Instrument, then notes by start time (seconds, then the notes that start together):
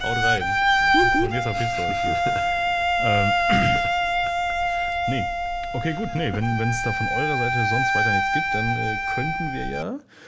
violin
0.00 F#5
0.39 G5
1.30 F5
6.40 G5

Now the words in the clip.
Haut rein. So, und jetzt verpisst ihr euch hier. ähm, nee. Okay, gut, nee, wenn es da von eurer Seite sonst weiter nichts gibt, dann äh, könnten wir ja,